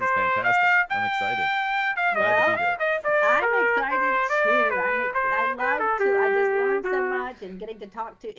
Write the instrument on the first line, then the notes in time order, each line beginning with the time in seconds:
trumpet
0.00 C5
0.43 F5
0.89 G5
1.96 F5
2.15 D#5
2.56 F5
2.79 D#5
3.04 D5
3.41 A#4
3.90 C5
4.29 D5
4.70 B4
5.14 C5
5.58 B4
5.79 A4
5.99 G4
6.84 F#4